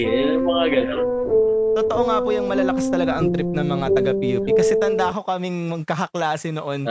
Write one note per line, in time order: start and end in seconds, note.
0.03 0.95 C4
0.95 1.27 B3
1.28 1.91 A3
1.94 2.53 B3
2.53 3.17 C4
3.19 3.83 F3
3.86 4.46 G3
4.46 5.10 A3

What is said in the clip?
Eh, mga ganun. Totoo nga po yung malalakas talaga ang trip ng mga taga-PUP. Kasi tanda ko kaming magkakaklase noon.